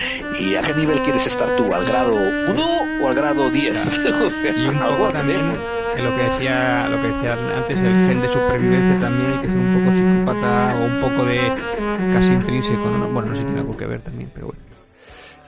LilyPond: \new Staff \with { instrumentName = "cello" } { \time 4/4 \tempo 4 = 140 c'8 d'8 dis'8 d'8 c'4 b4 | c'4 d'4 dis'2~ | dis'4 d'4 dis'4 c'4 | cis'4 ais4 c'4 cis'4~ |
cis'4 ais4 fis4 b4 | fis4 cis'4 fis2 | gis4 cis'4. c'8 ais8 gis8 | fis4 gis2 cis4 | }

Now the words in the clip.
y a qué nivel quieres estar tú, al grado 1 o al grado 10. o sea, y un poco también tenemos. en lo que decía lo que decía antes el gen de supervivencia también hay que ser un poco psicópata o un poco de casi intrínseco ¿no? bueno no sé si tiene algo que ver también pero bueno